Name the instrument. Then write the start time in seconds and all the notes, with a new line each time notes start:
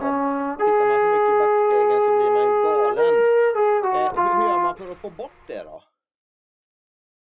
trombone
0.00 C#4
0.59 G#4
2.96 A#4
3.54 G#4
3.83 F#4
4.16 F4